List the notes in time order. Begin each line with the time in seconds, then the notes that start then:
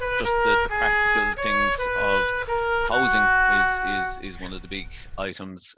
0.00 B4
0.23 A#4
0.69 G#4
1.37 C#5
1.78 B4
2.47 A#4
2.90 F#4